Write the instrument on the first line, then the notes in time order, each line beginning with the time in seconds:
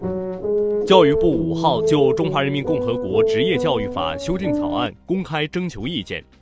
tuba
0.02 F#3
0.42 G#3
0.90 A3
1.30 E3
1.74 A3
2.18 F#3
2.65 B3
3.12 A3
3.52 B3
3.95 C#4
4.43 D4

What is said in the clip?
教育部五号就《中华人民共和国职业教育法》修订草案公开征求意见，